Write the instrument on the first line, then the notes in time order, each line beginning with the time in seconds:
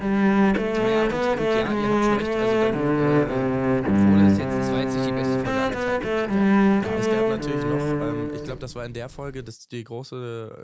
cello
0.00 G3
0.57 A3
1.10 B3
1.37 A3
1.67 G#3
2.19 A3
2.73 D3
3.28 C3
3.88 G2
4.38 C3
5.45 C4
5.73 B3
6.03 A3
6.29 G3
6.84 A3
7.37 D3